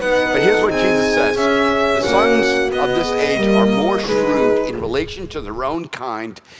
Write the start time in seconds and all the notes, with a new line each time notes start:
0.00 B3 D#4 B4 F#5
0.33 A4
0.67 C4 G#4 G#5
1.35 C#4 E5
2.03 A#3 F#4 F#5
2.70 B3 D#5
3.02 G#4
3.35 G3 A#3 A#4
4.05 G#3 D#4 G#4 B4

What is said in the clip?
But here's what Jesus says The sons of this age are more shrewd in relation to their own kind